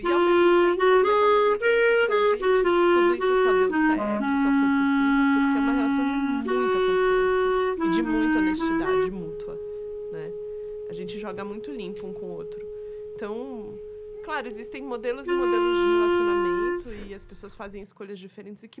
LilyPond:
\new Staff \with { instrumentName = "clarinet" } { \time 4/4 \tempo 4 = 114 f'4. fis'8 gis'4 ais'4 | gis'8 fis'8 f'4 fis'4 dis'8 gis8 | cis'1~ | cis'16 fis'2~ fis'8 e'8 dis'8.~ |
dis'16 e'8 fis'8 gis'2~ gis'8.~ | gis'1~ | gis'1~ | gis'4 f'2. | }